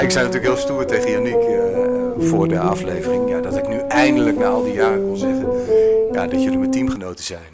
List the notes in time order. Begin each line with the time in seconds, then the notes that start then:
0.00 F#3
0.44 C#4
0.87 B3
1.31 A#3
1.73 B3
2.17 E3
2.61 F#3
3.04 B3
3.50 C#4
3.92 D4
4.36 B3
4.76 G3
5.20 C4
5.43 B3
5.67 A3
6.09 B3
6.31 C4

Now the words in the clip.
ik zei natuurlijk heel stoer tegen Yannick uh, uh, voor de aflevering. Ja, dat ik nu eindelijk na al die jaren kon zeggen... Ja, dat jullie mijn teamgenoten zijn.